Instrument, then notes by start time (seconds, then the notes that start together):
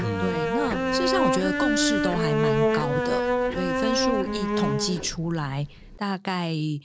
cello
0.00 A#3
0.73 C4
1.41 D4
2.13 A3
2.80 B3
3.54 C4
4.24 G#3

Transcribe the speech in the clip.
对，那事实上我觉得共识都还蛮高的，所以分数一统计出来，大概